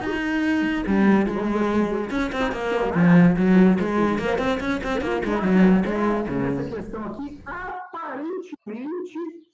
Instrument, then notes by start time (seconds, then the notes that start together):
cello
0.00 D#4
0.86 G3
1.26 G#3
2.10 C#4
2.32 C4
2.52 A#3
2.94 F3
3.36 F#3
3.79 G#3
4.18 A#3
4.38 C4
4.60 C#4
4.83 C4
5.01 A#3
5.24 G#3
5.42 F#3
5.85 G#3
6.28 C#3